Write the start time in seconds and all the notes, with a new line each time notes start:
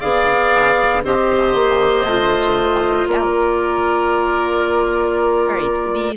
0.00 B3 G#4 D5 F5
1.04 C4 G4 C5 D#5
1.54 A#3
2.04 A3 F4
3.06 A#3 A#4 D5